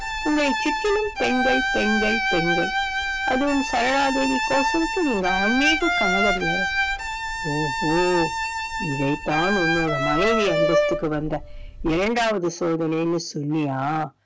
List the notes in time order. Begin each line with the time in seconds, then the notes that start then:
0.00 A5
1.15 G5
3.46 A5
5.23 G5
5.80 F5
6.39 G5
6.98 A5
9.29 G5
9.87 E5
10.45 D5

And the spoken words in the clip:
உங்களை சுற்றிலும் பெண்கள் பெண்கள் பெண்கள். அதுவும் சரளாதேவி கோசலுக்கு நீங்க ஆன்மீக கணவர் வேற. ஓஹோ இதைத்தான் உன்னோட மனைவி அந்தஸ்துக்கு வந்த இரண்டாவது சோதனைன்னு சொன்னியா?